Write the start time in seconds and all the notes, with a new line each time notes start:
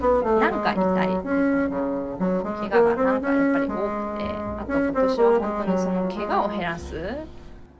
0.00 B3
0.23 A3
0.50 G#3
0.74 F#3
1.23 C#4
1.69 C#3
2.19 F#3
2.43 G#3
2.71 A#3
2.95 C4
3.21 C#4
3.67 G#3
4.67 C#4
4.94 C4
5.16 A#3
5.41 G#3
5.65 F#3
6.14 G#3